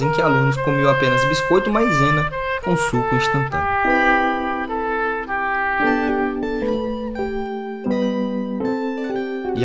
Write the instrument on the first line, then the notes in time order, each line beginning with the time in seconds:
oboe
0.00 A#4
0.56 C5
1.72 D5
2.31 C5
2.62 A#4
2.93 A4
3.50 G4
4.68 A4
5.27 G4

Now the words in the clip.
em que alunos comiam apenas biscoito maisena com suco instantâneo. E